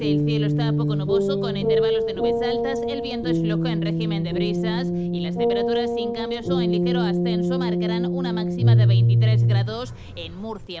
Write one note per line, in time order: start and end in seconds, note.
0.00 1.06 D3
1.06 1.60 G3
1.62 2.15 A3
2.18 3.22 A#3
3.22 4.30 E3
4.31 5.36 F3
5.36 6.43 A#3
6.45 8.59 F3
8.59 9.66 A#2